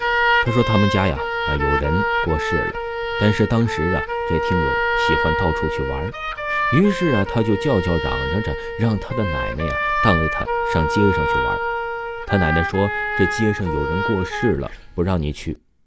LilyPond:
\new Staff \with { instrumentName = "oboe" } { \time 4/4 \tempo 4 = 132 ais'4 c''4. ais'4 a'8 | ais'4 a'4 ais'2 | a'4 ais'2.~ | ais'4. dis''8 d''4 c''4 |
ais'1 | c''4 d''2 ais'4~ | ais'2. g'4 | gis'2 ais'4. gis'8 | }